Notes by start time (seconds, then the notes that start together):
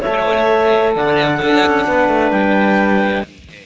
0.00 A4 C#5 E5
0.07 A3
0.95 D3 D5 F#5
1.39 D4 A4
1.66 C#4
1.86 B3 B4
2.08 A3
2.30 G3 G5